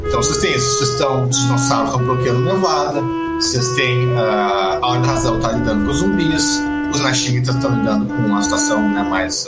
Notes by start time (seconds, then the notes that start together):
0.00 G#4
1.28 C#4
1.94 F#4
2.90 E4
3.55 F#4
4.83 E4
5.50 D4
7.43 C#4
8.06 D4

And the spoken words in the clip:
Então vocês têm isso, vocês estão, os dinossauros estão bloqueando Nevada, vocês têm ah, a Hora da Razão está lidando com os zumbis, os Nashimitas estão lidando com uma situação né, mais